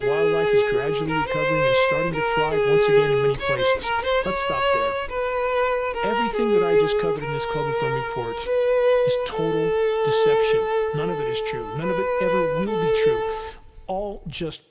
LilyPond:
\new Staff \with { instrumentName = "violin" } { \time 4/4 \tempo 4 = 142 gis'2~ gis'8 ais'8 c''4~ | c''4 ais'4 gis'2 | cis''8 c''8 ais'8 c''8 cis''2 | b'2 ais'4 gis'4~ |
gis'4 ais'2. | b'2 a'2~ | a'1 | b'2 a'2 | }